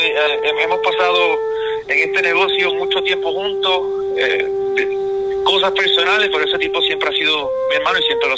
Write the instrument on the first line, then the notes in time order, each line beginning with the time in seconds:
horn
0.00 A4
1.85 G4
7.40 C5
7.87 A#4